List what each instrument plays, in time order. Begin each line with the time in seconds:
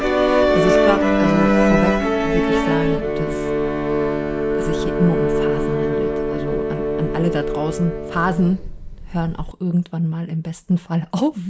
0.00 cello B3, viola D4, violin F#4 D5
0.48 cello A3
1.01 cello G3, violin B4 E5
1.98 cello A3, viola C#4, violin A4
2.51 violin D5
3.00 cello D3, viola A3, violin F#4